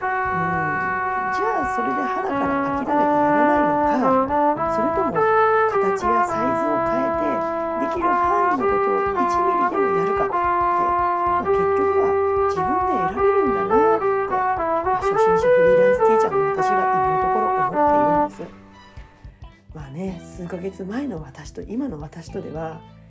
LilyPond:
\new Staff \with { instrumentName = "trombone" } { \time 4/4 \tempo 4 = 105 fis'1 | cis'4 d'2 c'8 d'8 | e'4 a'4 g'8 f'8 e'4~ | e'2 f'4 g'4 |
f'4 g'4 f'2 | g'2 fis'4 g'4 | a'8 g'8 fis'8 e'8 fis'16 g'16 a'8 b'4 | a'8 g'8 fis'2 d'4 | }